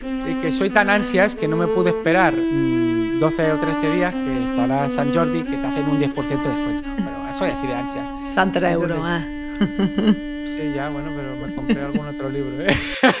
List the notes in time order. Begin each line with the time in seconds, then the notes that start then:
0.02 C4
0.69 B3
1.37 A3
2.05 E4
3.41 D4
4.10 C4
4.78 B3
5.45 C#4
6.15 D4
6.82 C#4
8.86 D4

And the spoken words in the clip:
Y que soy tan ansias que no me pude esperar 12 mm, o 13 días que estará San Jordi que te hacen un 10% de descuento. Pero soy así de ansias. Son 3 euros, ah. Sí, ya, bueno, pero me compré algún otro libro, ¿eh?